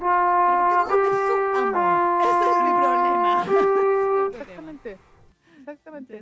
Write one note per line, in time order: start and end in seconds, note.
0.00 0.86 F4
0.89 1.74 G4
1.74 3.46 F4
3.46 4.32 G4